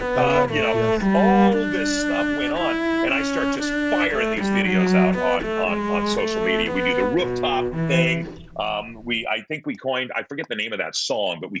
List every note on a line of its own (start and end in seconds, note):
0.00 0.49 B3
0.49 1.00 A3
1.01 1.52 G3
1.52 2.56 D4
2.57 3.08 E4
3.08 3.59 C#4
3.59 4.10 D4
4.11 4.37 A3
4.40 4.65 G3
4.65 5.14 F#3
5.14 5.40 B3
5.42 5.67 A3
5.67 6.18 G#3
6.18 6.66 A3
6.66 7.18 B3
7.21 7.72 B2
7.72 8.24 E3